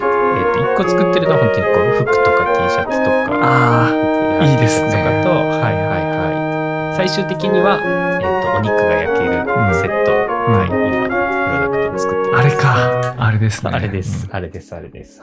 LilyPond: <<
  \new Staff \with { instrumentName = "trumpet" } { \time 4/4 \tempo 4 = 146 cis''2. dis''4~ | dis''4 f''4 g''4 gis''4 | f''4 g''2.~ | g''1~ |
g''2 gis''2 | ais''4 gis''4 fis''4 f''4 | dis''4 cis''4 dis''4 f''4~ | f''8 dis''8 cis''2 dis''4 | }
  \new Staff \with { instrumentName = "horn" } { \time 4/4 gis'4 ais'8 c''8 cis''2 | c''8 ais'8 c''4 cis''4 c''4 | ais'1~ | ais'1~ |
ais'2 c''4 cis''4~ | cis''4 c''4 ais'4 gis'8 ais'8 | c''4 ais'4 gis'8 fis'8 f'8 fis'8 | gis'4 ais'2 b'4 | }
  \new Staff \with { instrumentName = "trombone" } { \time 4/4 f'4. fis'8 gis'4 ais'4 | gis'4 f'2 dis'4 | f'4 dis'2.~ | dis'1~ |
dis'2. cis'4 | fis'8 f'8 dis'4 cis'8 dis'8 f'8 g'8 | gis'8 fis'8 f'4 dis'4 cis'4~ | cis'2 fis'2 | }
  \new Staff \with { instrumentName = "tuba" } { \time 4/4 cis'8 c'8 ais4 f4 fis4 | gis4 a4 ais4 c'4 | d'4 dis'2 dis4~ | dis1~ |
dis2 gis4 f4 | fis4 gis4 ais8 c'8 cis'4 | gis4 ais4 c'4 cis'4 | cis4 fis2 b,4 | }
>>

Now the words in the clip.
えっ、と、一個作ってるのは本当にこう、服とか T シャツとか、あ服でいいですねとかと、はいはいはい。最終的には、えっ、と、お肉が焼けるうんセットを、うんはい、今、プロダクトを作ってあ、あれか。あれですね。あれです、うんあれです、あれです。